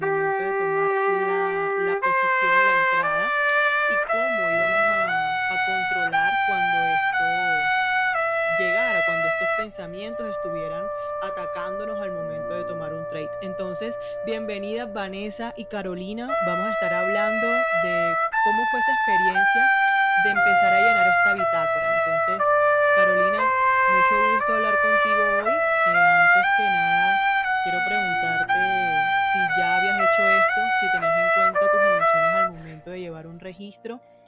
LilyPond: \new Staff \with { instrumentName = "trumpet" } { \time 4/4 \tempo 4 = 59 g'2 c''4 d''4 | e''4 fis''4 g''4 fis''4 | e''4. d''2~ d''8~ | d''1 |
e''2 a''4 g''4 | f''4 e''4 d''4 c''4 | d''4 e''8 f''8 g''4 fis''4 | g''4 fis''8 e''8 fis''8 e''8 d''8 e''8 | }